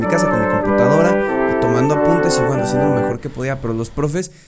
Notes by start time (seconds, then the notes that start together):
0.00 F#3 D4 A4 D5
0.31 C5
0.62 G3 G4 B4
1.24 C3 E4 A4
1.88 D3 D4 F#4
2.19 C4
2.52 G2 B3 D4 G4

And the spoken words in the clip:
mi casa con mi computadora y tomando apuntes y bueno, haciendo lo mejor que podía, pero los profes